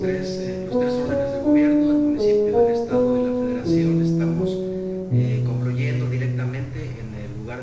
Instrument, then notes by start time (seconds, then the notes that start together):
tuba
0.00 F#3
0.71 B3
1.08 C#4
1.43 D4
2.17 G#3
2.52 A#3
2.90 B3
3.65 E3
4.37 F#3
5.10 B2